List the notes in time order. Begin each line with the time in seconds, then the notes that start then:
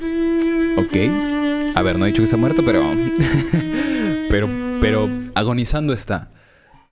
0.00 E4
0.90 D4
1.75 E4
3.53 D#4
4.43 B3